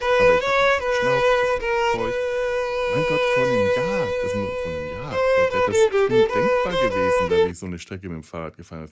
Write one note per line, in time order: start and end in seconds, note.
0.01 0.40 B4
0.40 0.79 C#5
0.79 1.59 B4
1.59 1.98 A#4
1.98 5.08 B4
5.11 5.50 C5
5.50 5.70 B4
5.70 5.90 A4
5.91 6.10 G4
6.10 6.29 A4
6.29 6.69 B4
6.70 6.90 C5
6.90 7.29 B4
7.29 7.49 A4